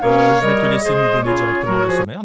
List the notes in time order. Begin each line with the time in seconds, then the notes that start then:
0.00 A#3 C#4 C#5 F5
0.38 G3 A#4 D#5
0.81 G#3 G#4 C5
1.22 C#3 F4 G#4 C#5
1.65 F#3 F#4 A#4
1.86 F3 G#4